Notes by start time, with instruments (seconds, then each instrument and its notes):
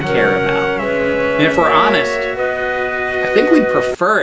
0.00 double bass F#3, cello C#4, clarinet A#4, trumpet F#5
0.78 double bass G#3, clarinet B4, trumpet E5
1.57 double bass A#3, cello F#4, clarinet C#5
2.35 double bass B3, clarinet B4, trumpet D#5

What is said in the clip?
care about. And if we're honest, I think we'd prefer